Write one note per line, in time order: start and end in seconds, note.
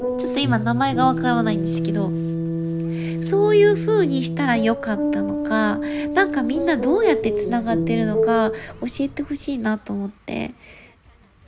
0.00 0.42 B3
0.42 0.88 B2
0.91 4.52 E3
4.52 4.95 C#4
4.95 6.53 D4
6.54 6.77 C#4
6.79 7.00 B3
7.00 7.22 A3
7.23 7.43 G#3
7.43 7.65 F#3
7.69 8.12 E3
8.12 8.57 A3